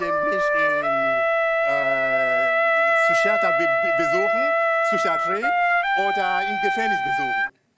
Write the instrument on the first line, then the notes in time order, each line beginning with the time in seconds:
trumpet
0.00 D5
0.83 E5
5.41 F5
5.83 G5